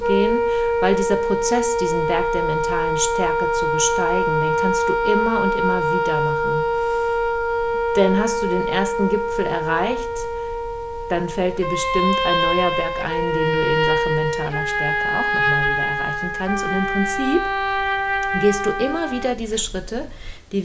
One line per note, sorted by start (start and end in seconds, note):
0.00 11.61 A#4
11.61 13.06 C5
13.07 14.50 A#4
14.50 16.44 G#4
16.45 19.35 G4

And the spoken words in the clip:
gehen, weil dieser Prozess, diesen Berg der mentalen Stärke zu besteigen, den kannst du immer und immer wieder machen. Denn hast du den ersten Gipfel erreicht, dann fällt dir bestimmt ein neuer Berg ein, den du in Sache mentaler Stärke auch nochmal wieder erreichen kannst. Und im Prinzip gehst du immer wieder diese Schritte, die